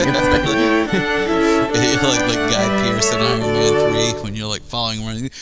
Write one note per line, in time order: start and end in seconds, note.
0.00 0.44 B3
0.00 0.44 D4
0.00 0.42 B4
0.00 0.87 G5
0.44 0.85 A3
0.44 0.88 E4
0.44 0.86 C#5
0.85 1.27 D4
0.85 1.25 D4
0.85 2.12 A4
0.85 1.27 F#5
1.25 1.69 C#4
1.25 1.67 E4
1.25 1.70 E5
1.69 1.90 D4
1.69 2.54 D4
1.69 2.12 F#5
1.94 2.13 C#4
2.12 2.33 B3
2.12 2.97 D5
2.12 2.32 G5
2.32 2.54 A3
2.32 2.53 F#5
2.54 2.97 G3
2.54 2.97 B4
2.54 3.40 E5
2.97 3.41 A3
2.97 3.18 A4
2.97 3.39 C#5
3.18 3.39 G4
3.39 4.26 D3
3.39 4.23 F#4
3.39 4.24 A4
3.39 4.24 D5